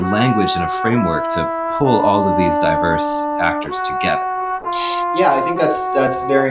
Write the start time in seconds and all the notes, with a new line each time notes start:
0.00 F#4
0.94 E4
1.83 D4
3.68 F#4
4.64 F4
5.55 F#4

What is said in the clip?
language and a framework to pull all of these diverse actors together yeah, I think that's that's very